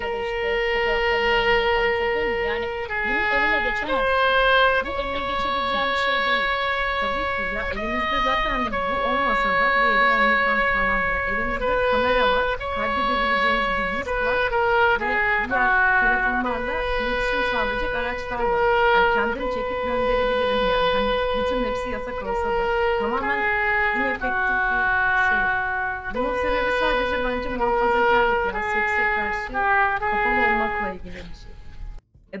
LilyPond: \new Staff \with { instrumentName = "oboe" } { \time 4/4 \tempo 4 = 62 ais'2. gis'4 | c''4 cis''2. | dis''4 cis''2. | b'4 cis''4. b'8 ais'8 gis'8 |
fis'4 b'2 ais'4 | b'2. ais'4 | gis'4 fis'2 b'4~ | b'8 ais'4 gis'4 g'8 gis'4 | }